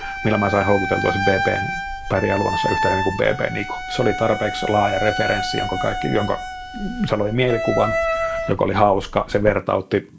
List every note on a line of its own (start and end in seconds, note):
0.00 2.14 G5
2.14 3.21 A5
3.24 7.47 F#5
7.47 8.54 E5